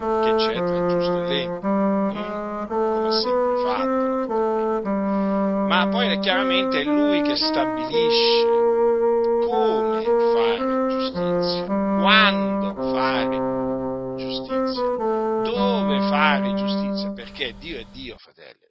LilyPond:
\new Staff \with { instrumentName = "bassoon" } { \time 4/4 \tempo 4 = 112 a4 f2 g4 | gis4 a4 b4 c'4 | a4 g2~ g8. c'16~ | c'8. d'4 dis'4 ais4~ ais16~ |
ais4.~ ais16 a4 ais4 c'16~ | c'8. f4 g2 c16~ | c2. c'8 b8 | a4 g2. | }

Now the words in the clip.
che, c'è tra il giusto e l'empio, hm? come ha sempre fatto, naturalmente. Ma poi chiaramente è Lui che stabilisce come fare giustizia, quando fare giustizia. Dove fare giustizia? Perché Dio è Dio, fratelli.